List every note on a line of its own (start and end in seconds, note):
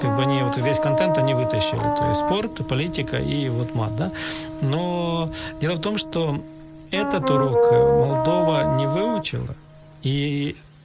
0.00 0.59 C#4
0.59 1.77 D#4
1.81 2.37 D4
2.37 6.93 D#4
6.93 7.20 C#4
7.20 7.49 C4
7.49 8.08 A#3
8.08 9.25 D#4